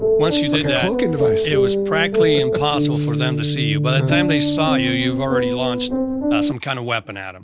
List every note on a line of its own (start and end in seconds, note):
0.00 0.29 A3
0.29 0.59 D4
0.63 0.91 C#4
0.91 1.17 B3
1.17 1.47 A3
1.51 2.12 G3
2.12 2.71 A3
2.71 4.07 D3
4.09 4.65 D4
4.65 5.26 C4
5.29 5.90 B3
5.90 6.21 C4
6.21 6.51 D4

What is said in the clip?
once you It's did like that, cloaking device. it was practically impossible for them to see you. By the time they saw you, you've already launched uh, some kind of weapon at them.